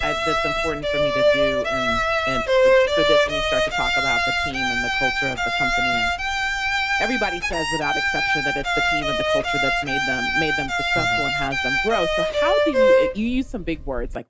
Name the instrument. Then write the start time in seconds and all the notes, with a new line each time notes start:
violin
0.00 E5
0.82 D5
1.64 E5
2.46 C5
2.87 D5
3.28 D#5
3.70 F5
4.53 G5
5.36 F5
6.18 G5
7.41 G#5
7.52 A#5
7.81 G5
8.64 F5
9.01 D#5
9.43 F5
9.86 G5
10.68 F5
11.51 G5
11.89 D#5
12.33 D5
12.72 C5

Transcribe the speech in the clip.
I, that's important for me to do and and for for this when we start to talk about the team and the culture of the company and everybody says without exception that it's the team and the culture that's made them made them successful mm-hmm. and has them grow. So how do you you use some big words like